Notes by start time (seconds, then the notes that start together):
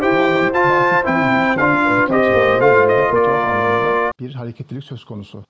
0.00 E4 G4 C5 G5
0.53 F4 A5
1.04 C4 E4 G5
1.57 D4 F4 F5
1.84 B4
2.06 C4 G4 C5 D#5
2.33 A#3
2.59 A3 F4 F5
2.87 D#5
3.10 A#3 A#4 D5